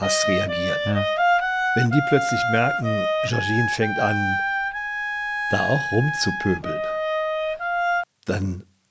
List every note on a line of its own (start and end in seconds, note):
0.01 0.48 D#5
0.48 0.94 D5
0.94 1.17 D#5
1.17 1.40 F5
1.40 1.87 F#5
1.90 2.82 F5
2.82 3.29 D#5
3.30 3.78 G#5
3.79 4.72 G5
4.72 6.61 G#5
6.62 7.57 D#5
7.58 8.04 F5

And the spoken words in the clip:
Hass reagieren Ja. wenn die plötzlich merken, Georgine fängt an, da auch rumzupöbeln, dann